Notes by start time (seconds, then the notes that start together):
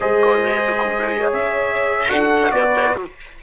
0.00 G#3 G#4 C5 D#5
1.19 C#5
1.32 C#4 E5
2.08 D4 F#4 A4 F#5
2.51 B3 B4 D5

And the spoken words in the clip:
con eso cumplió ya. ¿Sí? ¿Sabía usted eso?